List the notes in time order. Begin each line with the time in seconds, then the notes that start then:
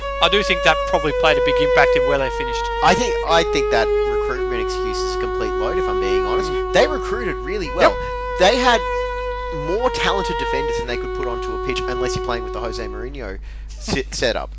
0.00 C#5
1.09 B4
2.18 A#4
3.28 G#4
4.35 F#4
7.64 B4
9.77 A#4
10.90 F#4